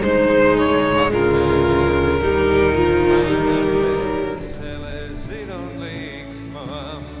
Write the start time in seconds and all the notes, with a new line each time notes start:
0.00 G#3 D#4 C5
0.57 C#5
1.11 C#3 F4 A#4
2.20 D#3 G3 D#4
2.75 F3
3.28 G3